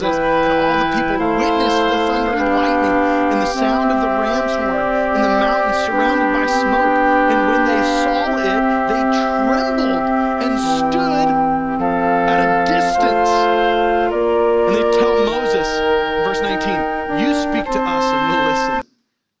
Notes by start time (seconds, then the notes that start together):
0.00 E3 E4 B4 G5
1.17 A3 C5 F5
2.31 B3 D4
2.37 G4
3.53 C4 E5
4.72 D5
5.89 B3 D4 G5
6.48 C4
6.78 D4
7.66 F5
8.23 C4 E5
10.61 E3 G5
11.78 F3 A4 F5
12.93 A3 F4 C5
14.09 A#3 A#4 D5
15.28 D#3 D#4 G5
16.47 D#4
17.07 D4
17.64 C4 C5 A5